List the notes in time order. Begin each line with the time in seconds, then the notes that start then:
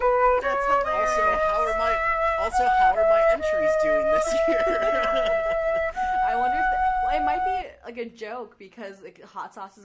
0.00 B4
0.42 C#5
0.83 D#5
1.66 E5
2.51 F#5
2.94 E5
3.39 D#5
4.23 E5
5.93 F#5